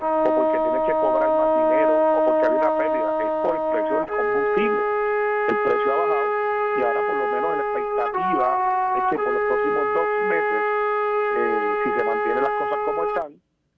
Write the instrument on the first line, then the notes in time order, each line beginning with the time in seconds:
trombone
0.00 D#4
4.08 G#4
8.13 F#4
9.17 G#4